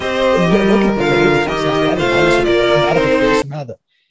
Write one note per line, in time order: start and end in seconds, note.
0.00 0.46 C4
0.00 0.97 G4
0.00 0.48 C5
0.00 0.97 D#5
0.48 0.96 G3
0.48 1.94 A#4
0.96 1.45 D3
0.96 1.46 F4
0.96 1.47 F5
1.47 1.97 D#3
1.47 1.98 G4
1.47 1.96 D#5
1.94 2.46 A3
1.94 2.93 F4
1.94 2.43 C5
1.94 2.44 F5
2.44 2.95 A#3
2.44 3.20 A#4
2.44 2.93 D5
2.93 3.42 C4
2.93 3.42 D#4
2.93 3.42 C5
3.20 3.42 A4